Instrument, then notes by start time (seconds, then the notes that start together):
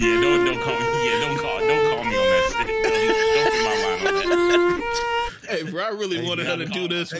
violin
0.01 F4
0.53 A#4
1.58 A4
2.03 A#4
2.10 C5
2.51 A#4
2.66 A4
4.01 G4
4.24 F4
4.79 A#4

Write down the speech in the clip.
Yeah, don't don't call me. Yeah, don't call don't call me on that shit. Don't, don't hit my line on that. Hey bro, I really Hey, wanted her to do this, hey.